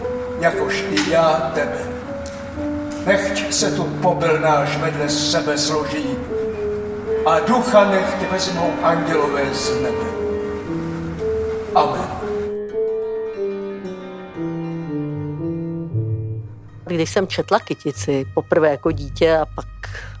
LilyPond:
\new Staff \with { instrumentName = "tuba" } { \time 4/4 \tempo 4 = 117 b4 g4 fis4 b4 | cis'4 d'2 d4~ | d4.~ d16 d'4. cis'8 b16~ | b16 a8 gis4 a4 b4 cis'16~ |
cis'8. d'4 gis4 a4 gis16~ | gis8. e4 a4 gis8 fis8 gis16~ | gis8. a4~ a16 g4 fis4 | e4 d4 e4 a,4 | }